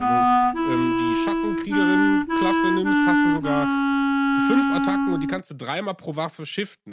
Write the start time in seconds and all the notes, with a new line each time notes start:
0.00 B3
0.53 E4
1.69 D4
2.26 E4
2.81 D4
3.40 C#4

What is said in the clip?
Wenn du ähm, die Schattenkriegerin-Klasse nimmst, hast du sogar fünf Attacken und die kannst du dreimal pro Waffe shiften.